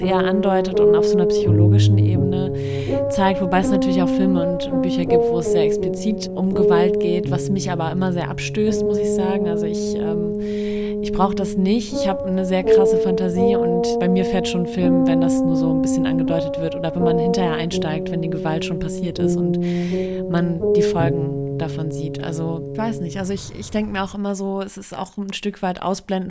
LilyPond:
\new Staff \with { instrumentName = "tuba" } { \time 4/4 \tempo 4 = 83 fis4 gis4 gis,4 cis4 | cis'4 c'4 cis'8 c'8 ais8 gis8 | fis4 gis4 cis2 | gis1~ |
gis8 cis'4 a4 ais4.~ | ais8 c'2 cis'4 ais8~ | ais8 fis2 f4 fis8~ | fis8 gis8 cis2. | }